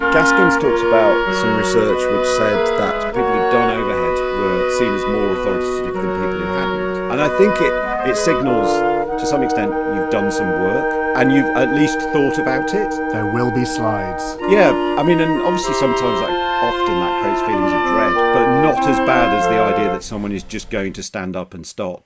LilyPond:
<<
  \new Staff \with { instrumentName = "flute" } { \time 4/4 \tempo 4 = 96 ais'4 cis''2 dis''4 | e''4 fis''4 dis''2~ | dis''4. cis''2 dis''8~ | dis''4. f''4 fis''4 g''8~ |
g''1~ | g''2. ais''4~ | ais''2 a''8. c'''16 a''4~ | a''4 g''4. f''4. | }
  \new Staff \with { instrumentName = "oboe" } { \time 4/4 f'4 ais'2 b'4~ | b'4 cis''4 b'2~ | b'4. ais'2 b'8~ | b'8. c''16 b'8 ais'2~ ais'8~ |
ais'1~ | ais'1~ | ais'4 c''2. | d''2 c''2 | }
  \new Staff \with { instrumentName = "clarinet" } { \time 4/4 cis'4 f'4 fis'2 | gis'4 fis'2.~ | fis'1~ | fis'8 b8 gis'16 fis'16 f'4 dis'4.~ |
dis'1~ | dis'2. f'4 | dis'8 f'8 g'4 f'2~ | f'2 e'4 a'4 | }
  \new Staff \with { instrumentName = "bassoon" } { \time 4/4 ais2 fis4 b4 | ais8 gis8 ais4 b2~ | b8 b,4 fis2 b8~ | b8 gis4 d4 dis4.~ |
dis1~ | dis2 dis'4 d'4 | dis'4 e'4 f'4. e'8 | d'8 c'8 ais4 c'4 f4 | }
>>